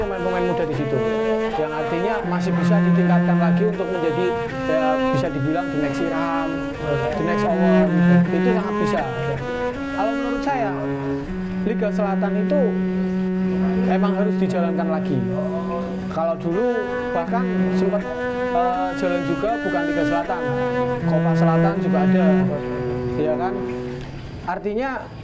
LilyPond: \new Staff \with { instrumentName = "cello" } { \time 4/4 \tempo 4 = 80 ais4 a4 ais4 f4~ | f4 ais4 c'4 cis'4~ | cis'4 ais8 gis8 fis8 f8 fis8 gis8 | ais8 b8 cis'4 cis4 fis4~ |
fis1~ | fis2 b4 fis4 | b4 cis'4 d'4 b4 | e4 fis4 b,2 | }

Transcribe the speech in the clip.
pemain-pemain muda di situ. yang artinya masih bisa ditingkatkan lagi untuk menjadi ya bisa dibilang the next Irham, the next Owen itu sangat bisa. Kalau menurut saya Liga Selatan itu emang harus dijalankan lagi. Kalau dulu bahkan sempat eh, jalan juga bukan Liga Selatan, Copa Selatan juga ada, ya kan? Artinya